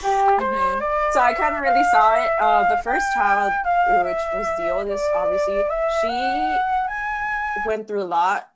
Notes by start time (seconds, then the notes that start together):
0.03 G4
0.39 C5
0.80 D5
1.20 E5
1.64 F5
2.02 E5
2.41 F5
2.86 G5
3.64 F5
4.03 E5
4.88 D5
5.69 E5
6.08 F#5
6.87 G#5